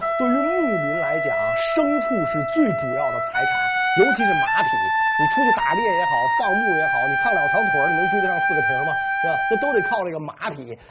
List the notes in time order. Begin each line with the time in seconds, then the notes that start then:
0.00 E5
3.33 F#5
4.18 G5
4.46 A5
5.58 A#5
6.41 G5